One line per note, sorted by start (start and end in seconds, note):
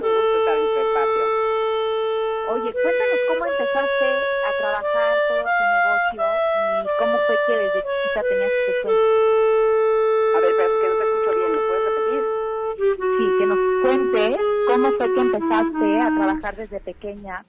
0.00 2.73 A4
2.73 3.42 B4
3.43 4.80 C#5
4.80 5.44 D5
5.44 6.12 F5
6.16 6.84 E5
6.84 7.83 D5
7.83 8.18 C#5
8.20 8.85 B4
8.85 12.77 A4
12.77 12.95 G4
12.98 14.33 F#4
14.33 15.00 G#4
15.00 15.34 F#4
15.37 15.70 E4
15.70 16.39 D#4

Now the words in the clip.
un gusto estar en tu espacio. Oye, cuéntanos cómo empezaste a trabajar todo tu negocio y cómo fue que desde chiquita tenías este sueño. A ver, pero es que no te escucho bien, ¿me puedes repetir? Sí, que nos cuente cómo fue que empezaste a trabajar desde pequeña